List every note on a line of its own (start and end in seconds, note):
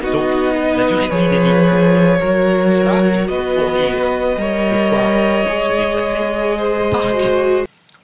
0.00 1.09 B3
0.00 1.09 D#4
0.00 0.54 F#4
0.00 1.10 D#5
0.54 2.18 B4
1.10 2.20 F3
1.10 2.19 G#4
1.10 3.27 C#5
2.19 3.28 F#3
2.19 4.37 F#4
2.19 3.28 A#4
3.27 4.36 B3
3.27 4.40 B4
3.27 7.64 D#5
4.36 5.45 G3
4.36 5.46 A#4
4.36 6.57 C#5
5.47 7.66 G#3
5.47 7.11 G#4
6.57 7.66 C5
7.11 7.66 F#4